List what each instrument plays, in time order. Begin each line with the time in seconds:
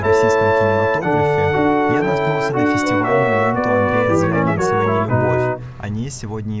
0.00 tuba A3, trombone E4, horn C#5, trumpet A5
1.01 tuba D3, trombone D4, horn A4, trumpet F#5
1.53 tuba D4, trombone F#4
2.01 tuba C#4, trombone E4, trumpet G5
2.53 tuba D4, trombone F#4, trumpet F#5
2.82 horn B4
3.03 tuba A#3, horn C#5, trumpet E5
3.54 tuba B3, horn B4, trumpet D5
4.08 tuba E3, trombone G4
4.21 trumpet C#5
4.32 trombone C#4, horn A#4, trumpet D5
4.46 horn G#4, trumpet E5
4.57 tuba F#3, trombone F#4, horn A#4, trumpet C#5
4.86 trombone E4
5.08 tuba B2, trombone D#4, horn F#4, trumpet B4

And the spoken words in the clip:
российском кинематографе, я наткнулся на фестивальную ленту Андрея Звягинцева «Нелюбовь». О ней сегодня